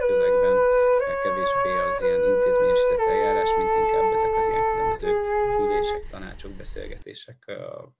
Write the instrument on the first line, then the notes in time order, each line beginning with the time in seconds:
flute
0.00 B4
1.00 C#5
2.00 B4
2.97 A4
5.02 G#4